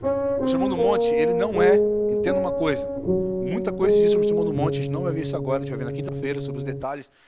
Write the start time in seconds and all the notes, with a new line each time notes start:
0.02 C#4
0.40 C4
0.77 A#3
1.53 G#3
2.25 C#4
3.06 F#3
3.81 G#3
4.55 C#3